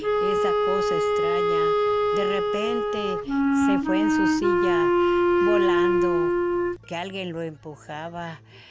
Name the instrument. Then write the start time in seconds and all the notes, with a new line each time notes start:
clarinet
0.00 G#4
3.25 C#4
3.82 D#4
4.40 F4